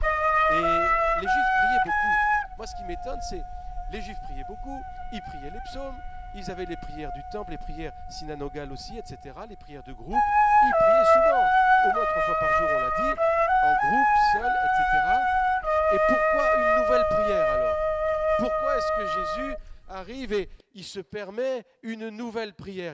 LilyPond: \new Staff \with { instrumentName = "flute" } { \time 4/4 \tempo 4 = 98 dis''4 e''4 fis''4 gis''4 | fis''1~ | fis''1~ | fis''1~ |
fis''8 gis''4 e''4 fis''4 dis''8~ | dis''4. e''8 fis''8 gis''4 fis''8~ | fis''4. dis''2~ dis''8~ | dis''1 | }